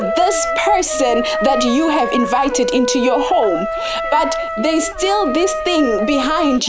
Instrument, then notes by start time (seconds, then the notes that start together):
flute
0.00 E5
0.86 D#5
1.66 C#5
2.48 B4
3.30 E5
4.94 D#5